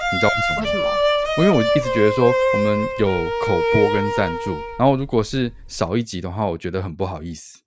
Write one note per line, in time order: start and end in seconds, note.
0.00 0.61 F5
0.64 1.25 D5
1.25 1.53 D#5
1.53 1.83 D5
1.83 3.04 C5
3.04 4.86 A#4